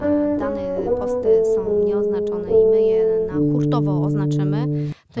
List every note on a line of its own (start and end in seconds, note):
0.00 0.40 D4
0.40 0.81 C#4
0.85 1.23 B3
1.23 1.64 A3
1.64 2.46 G#3
2.49 3.31 A3
3.31 4.92 D3